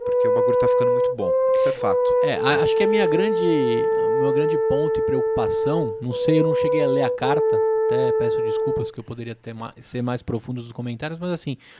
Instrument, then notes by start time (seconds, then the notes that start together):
horn
0.00 B4
1.17 C5
1.77 B4
2.33 A4
6.09 B4
7.21 A4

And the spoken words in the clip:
Porque o bagulho está ficando muito bom. Isso é fato. É, a- acho que a minha grande, o meu grande ponto e preocupação, não sei, eu não cheguei a ler a carta, até peço desculpas que eu poderia ter ma- ser mais profundo nos comentários, mas assim,